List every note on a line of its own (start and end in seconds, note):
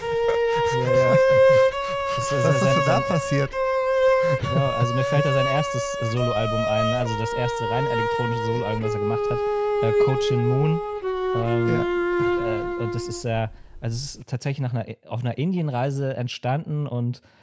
0.00 0.85 A#4
0.85 1.71 C5
1.71 3.48 C#5
3.51 4.40 C5
4.43 6.16 C#5
6.16 7.04 D#5
7.04 8.80 A#4
8.81 11.01 G#4
11.01 11.45 F#4
11.45 13.21 F4